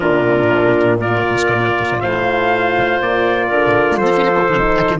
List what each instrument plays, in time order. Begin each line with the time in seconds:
0.00 bassoon A#2, horn D4, clarinet F4, trumpet A#4
0.98 horn F4, clarinet A#4, trumpet D5
2.00 bassoon A2, clarinet C5, trumpet F5
3.00 bassoon A#2, trumpet D5
3.47 bassoon D3, clarinet A#4
3.97 bassoon F3, clarinet A4, trumpet C5
4.52 horn D#4